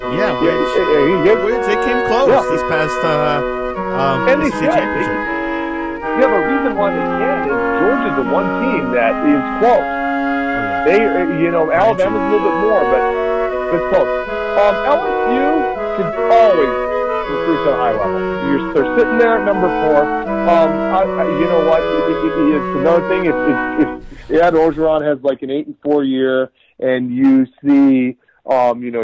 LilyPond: <<
  \new Staff \with { instrumentName = "flute" } { \time 4/4 \tempo 4 = 80 dis''4. e''8 fis''4 dis''4~ | dis''4 cis''4 b'4 ais'4~ | ais'4 gis'4 cis''4 dis''4~ | dis''4 f''2 cis''4 |
gis''4 fis''8 e''8 dis''4 e''4 | fis''4 e''4 dis''4 cis''4~ | cis''4 b'4 fis''4 e''4 | d''4. cis''4. b'4 | }
  \new Staff \with { instrumentName = "oboe" } { \time 4/4 b'2 cis''4 b'4~ | b'4 ais'4 gis'2 | g'4 gis'8 g'8 f'4 ais'4 | gis'1 |
cis''2 b'2~ | b'4. cis''4 b'4. | ais'4 fis'4 b'8 fis'8 b'8 ais'8 | b'2~ b'8 ais'8 fis'4 | }
  \new Staff \with { instrumentName = "clarinet" } { \time 4/4 fis'1~ | fis'4. e'8 dis'4 e'4 | dis'8 cis'8 c'4 cis'2 | c'4 cis'2. |
e'4 fis'2 gis'4 | fis'4 gis'8 fis'4 gis'16 a'16 gis'4 | fis'8 e'8 dis'2 e'4 | fis'4 gis'4 fis'8. e'16 dis'4 | }
  \new Staff \with { instrumentName = "bassoon" } { \time 4/4 b,4 b4 ais4 b4 | b,4 fis4 gis4 cis4 | dis4 f4 ais8 gis8 fis4 | gis4 cis2. |
cis'8 b8 ais4 b4 gis4 | dis4 gis8 ais8 b4 e4 | fis4 b,4 a4 g4 | fis4 e4 fis4 b,4 | }
>>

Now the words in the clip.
Yeah, which yeah, he, he has, which they came close Yeah, this past uh, um, And they SEC should. championship. Yeah, but the reason why they can is Georgia's the one team that is close. oh yeah. They, uh, you know, Alabama's a little bit more, but but it's close. Um, LSU could always recruit to a high Oh, level. they're sitting there at number four. Um, I, I, you know what? It, it, it's another thing. If if, if Ed Orgeron has like an eight and four year, and you see, um, you know,